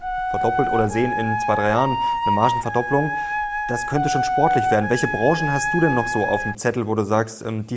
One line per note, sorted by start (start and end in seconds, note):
0.00 0.87 F#5
0.88 1.75 G#5
1.75 2.62 A#5
2.63 3.93 G#5
3.93 4.80 F#5
4.80 6.54 G#5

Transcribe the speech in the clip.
verdoppelt oder sehen in zwei, drei Jahren eine Margenverdopplung, das könnte schon sportlich werden. Welche Branchen hast du denn noch so auf dem Zettel, wo du sagst, ähm, die